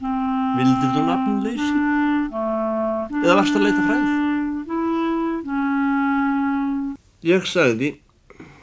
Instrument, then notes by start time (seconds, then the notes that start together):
clarinet
0.00 C4
1.54 D4
2.30 A3
3.09 D4
4.65 E4
5.42 C#4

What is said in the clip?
Vildir þú nafnin leysi? Eða varst að leita fræð? Ég sagði,